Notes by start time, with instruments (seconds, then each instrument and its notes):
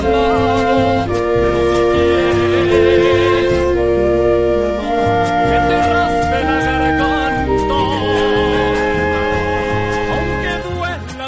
0.00 tuba A3, viola C4 C5, flute F5
1.05 tuba A#3, viola F4 A#4, flute D5
2.68 tuba A3, viola C5, flute C5
3.72 tuba A#3, viola A#4, flute D5
4.80 viola D4, flute F5
6.39 tuba D#4, viola D#4, flute G5
7.45 tuba G3, flute A#5
7.97 tuba G#3, viola C5, flute G#5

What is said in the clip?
lados, pero si quieres, te doy la mano que te raspe la garganta. Aunque duela